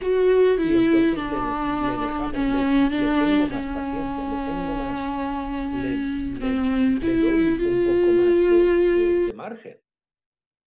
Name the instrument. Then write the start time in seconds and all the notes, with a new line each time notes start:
viola
0.01 F#4
0.58 E4
1.16 D4
2.34 C#4
2.90 D4
3.50 C#4
6.40 C4
7.02 E4
7.58 F4